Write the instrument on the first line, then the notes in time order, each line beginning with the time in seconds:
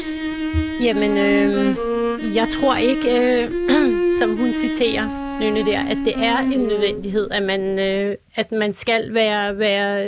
viola
0.00 D#4
0.90 C#4
1.52 C4
1.75 A#3
2.18 D#4
3.51 F4
4.36 D#4
4.83 C#4
6.12 C4
6.54 G#3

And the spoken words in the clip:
Jamen, øh, jeg tror ikke, øh, som hun citerer, Nynne der, at det er en nødvendighed, at man, øh, at man skal være, være